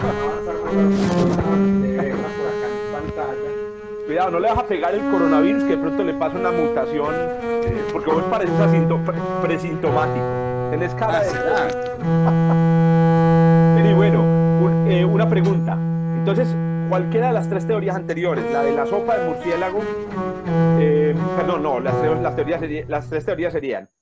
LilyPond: \new Staff \with { instrumentName = "double bass" } { \time 4/4 \tempo 4 = 85 gis4 g8 f8 g4 gis4~ | gis2. cis'4~ | cis'4 ais4 b8 ais8 gis8 fis8 | e4 fis4 b,2 |
b4 e2.~ | e1~ | e2 ais4 b8 dis'8 | gis8 fis8 e4 fis4 b,4 | }